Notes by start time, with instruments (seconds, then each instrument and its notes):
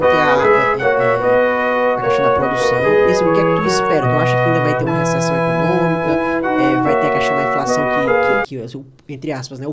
0.00 tuba B3, trombone F#4, horn B4, trumpet D#5
0.38 tuba G#3, trombone G#4, trumpet E5
0.78 tuba A#3, trombone F#4, horn C#5, trumpet F#5
0.99 trumpet E5
1.18 tuba B3, horn B4, trumpet D#5
2.01 tuba A#3, trumpet C#5, horn C#5
2.38 tuba B3, horn B4, trumpet D#5
2.60 tuba A#3
2.83 tuba G#3, trombone G#4
3.03 tuba F#3
3.21 tuba E3, trumpet C#5
3.62 tuba F#3, trombone F#4, horn A#4
4.01 tuba B2, horn B4, trumpet D#5
4.81 tuba E3, trombone E4, trumpet G#5
6.06 tuba E4
6.42 tuba D#4, trombone F#4, trumpet F#5
6.84 tuba A#3, horn C#5, trumpet E5
7.65 tuba B3, horn B4, trumpet D#5
8.05 tuba A#3, trombone G#4, trumpet F5
8.29 tuba G#3